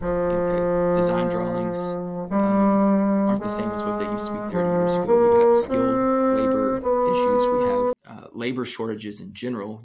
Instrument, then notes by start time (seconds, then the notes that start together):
bassoon
0.01 F3
2.30 G3
3.39 G#3
4.51 F3
5.06 A#3
5.68 C4
6.82 B3